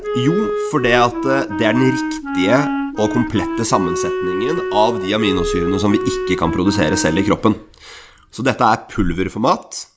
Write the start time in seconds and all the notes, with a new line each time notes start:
0.00 G#4
0.73 F#4
1.10 E4
1.46 D#4
2.21 C#4
2.92 D#4
3.31 E4
3.68 F#4
5.14 G#4
5.86 F#4
6.41 E4
6.61 D#4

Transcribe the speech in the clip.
Jo, fordi at eh, det er den riktige og komplette sammensetningen av de aminosyrene som vi ikke kan produsere selv i kroppen. Så dette er pulverformat.